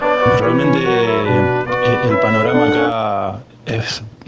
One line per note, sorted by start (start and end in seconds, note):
0.00 0.42 B3
0.00 0.18 D4
0.00 0.19 C#5
0.00 0.41 D5
0.19 0.40 F#4
0.19 0.82 B4
0.40 0.84 E3
0.40 0.61 G4
0.40 1.24 C#5
0.62 0.83 C#4
0.83 1.26 F#3
0.83 1.04 F#4
0.83 1.25 A#4
1.06 1.24 E4
1.24 1.65 B2
1.24 1.66 D4
1.24 1.67 F#4
1.24 1.66 B4
1.65 2.07 B3
1.65 2.09 F#4
1.65 2.31 B4
1.65 2.08 D5
2.09 2.51 C#4
2.09 2.51 E4
2.09 2.47 E5
2.32 2.92 A4
2.47 2.92 D4
2.47 2.73 D4
2.47 2.89 F#5
2.74 2.92 C#4